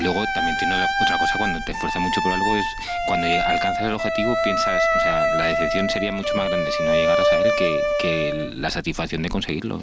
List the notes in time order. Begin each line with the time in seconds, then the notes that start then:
0.00 G5
1.73 A5
2.86 F5
3.97 E5
6.23 D5